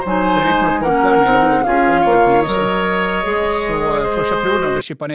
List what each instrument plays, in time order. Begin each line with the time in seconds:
0.00 bassoon F#3, clarinet D#4, oboe C5
0.06 flute G#5
0.44 bassoon G#3
0.81 bassoon A#3, clarinet C#4, oboe A#4, flute F#5
1.24 bassoon C4, clarinet D#4
1.63 bassoon C#4, clarinet F4, oboe G#4, flute F5
2.01 bassoon A#3, oboe C#5
2.42 bassoon F#3, clarinet A#4, flute D#5
3.23 bassoon G#3, clarinet G#4
4.03 oboe C5
4.44 clarinet F#4